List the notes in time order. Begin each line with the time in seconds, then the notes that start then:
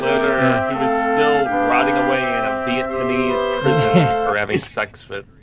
0.00 A#3 C4 G4 E5
0.38 C4
0.73 A3 A4 F5
1.44 D4 G4
1.50 B3
2.15 C4 E5
2.88 G4 C5
3.27 B3
3.60 A3 A4 F5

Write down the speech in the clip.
Glitter, Yeah. who is still rotting away in a Vietnamese prison for having sex with